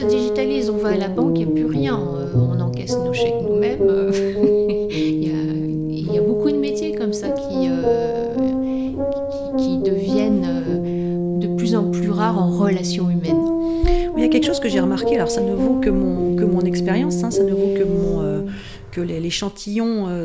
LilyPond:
\new Staff \with { instrumentName = "tuba" } { \time 4/4 \tempo 4 = 104 gis4. fis8 e8 dis8 cis4 | b,4 b8 ais8 gis8 g4 gis8~ | gis8 dis2 gis4.~ | gis8 cis'8 c'8 ais4 c'4 cis'8~ |
cis'8 c'8 g8 c'4 f4.~ | f2. e'4 | f'8 dis'8 cis'8 c'8 ais4 c'4 | f2 g2 | }